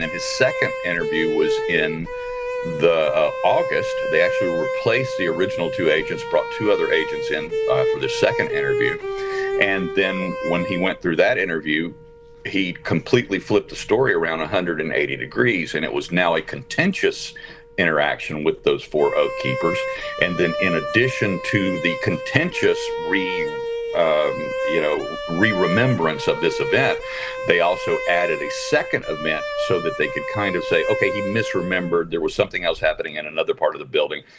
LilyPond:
\new Staff \with { instrumentName = "violin" } { \time 4/4 \tempo 4 = 60 c''4 a'4 b'4 c''4~ | c''2 ais'4. a'8 | ais'8 gis'8 g'4 c''4 ais'4~ | ais'1~ |
ais'2. c''4 | d''4 c''4. ais'4. | c''4 d''4 ais'4 c''4~ | c''4 d''4 c''2 | }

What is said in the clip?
then his second interview was in the uh, August, they actually replaced the original two agents, brought two other agents in uh, for the second interview. And then when he went through that interview, he completely flipped the story around 180 degrees, and it was now a contentious interaction with those four oath keepers. And then, in addition to the contentious re um, you know, re-remembrance of this event, they also added a second event so that they could kind of say, okay, he misremembered. There was something else happening in another part of the building,